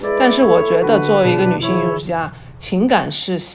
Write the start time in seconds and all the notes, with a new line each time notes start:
0.00 G#3 E4 B4 D5
0.39 A3 A4 C#5
0.81 D3 F#4 B4
1.21 B2 D4 G#4
1.41 F#4
1.59 E3 E4 C#5
1.66 G#4